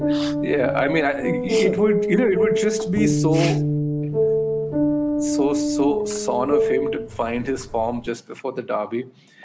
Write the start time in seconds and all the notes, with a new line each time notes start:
0.00 D4
0.62 C#4
1.21 B3
1.48 A3
1.76 G#3
2.33 A3
2.95 D3
4.13 A3
4.72 D4
5.88 G#3
6.48 A3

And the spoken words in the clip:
Yeah, I mean, I, it would you know it would just be so so so son of him to find his form just before the derby,